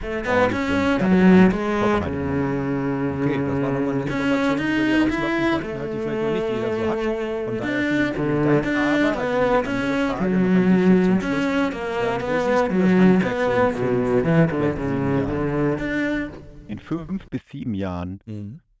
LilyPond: \new Staff \with { instrumentName = "cello" } { \time 4/4 \tempo 4 = 118 a8 b8 cis'4 fis4 gis4 | cis1 | cis'4 dis'4 e'4 a4~ | a2. d'4 |
d4 d'4 b4 cis'4 | fis2 cis'4 ais4 | b4 fis4 b4 b,4 | e8 d8 cis4 d4 d'4 | }